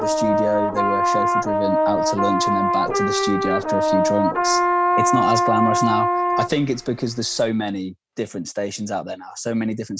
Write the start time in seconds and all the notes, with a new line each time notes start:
0.00 D#4
0.75 F4
1.45 D#4
2.16 F4
2.90 G4
3.63 D#4
4.34 F4